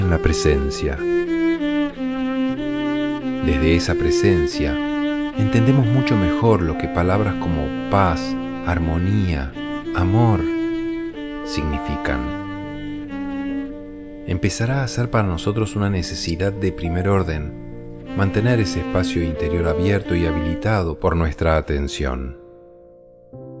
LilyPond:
\new Staff \with { instrumentName = "viola" } { \time 4/4 \tempo 4 = 93 g'4. f'8 e'8 d'8 c'4 | d'4 c'4 f'4 d'4~ | d'16 c'8. d'4 c'2~ | c'2~ c'8. d'8 e'8.~ |
e'4~ e'16 d'2~ d'8.~ | d'16 cis'4 d'2~ d'8.~ | d'1 | c'2 a4 d'4 | }